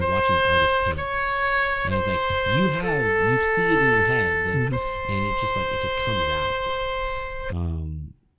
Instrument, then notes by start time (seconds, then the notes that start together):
oboe
0.00 C5
0.96 C#5
1.90 C5
2.83 A4
4.71 C5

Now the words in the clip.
of watching an artist paint. And it's like you have you see it in your head Mhm. and it just like it just comes out. Um